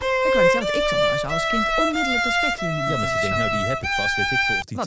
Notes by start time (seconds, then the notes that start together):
0.01 C5
0.61 D5
1.29 E5
1.93 F5
2.57 E5
3.82 G5